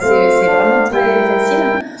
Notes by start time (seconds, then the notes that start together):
0.00 A3 C4 C5 F5
0.45 D4
0.90 G3 E4 A#4 G5